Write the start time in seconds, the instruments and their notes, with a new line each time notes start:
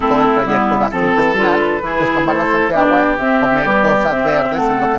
0.00 bassoon A3, clarinet C4, oboe E4, flute A4
0.44 bassoon G3, clarinet B3, flute E4
0.91 bassoon F3, clarinet C4, oboe A4, flute A4
1.14 bassoon E3
1.36 bassoon D3, clarinet F4, flute B4
1.81 bassoon E3, clarinet E4, oboe G#4
2.24 bassoon A3, oboe A4, flute C5
2.71 bassoon B3, clarinet D4, oboe G4, flute D5
3.18 bassoon C4, clarinet C4, flute E5
3.62 clarinet G3, bassoon B3, flute D5
4.09 bassoon C4, clarinet C4, flute E5
4.54 bassoon A3, oboe A4, flute F#5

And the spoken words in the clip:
todo el trayecto gastrointestinal. Entonces, tomar bastante agua y comer cosas verdes es lo que